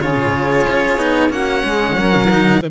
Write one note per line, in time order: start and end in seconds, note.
0.00 0.66 C#3
0.00 0.98 F4
0.00 1.31 G#4
0.00 1.31 C#5
0.68 0.97 C#4
0.97 1.29 B3
0.97 1.29 D#4
1.29 1.62 A#3
1.29 2.28 C#4
1.29 1.63 F#4
1.29 2.61 F#5
1.63 1.96 G#3
1.63 1.96 G#4
1.96 2.61 F#3
1.96 2.61 A#4
2.30 2.61 D#4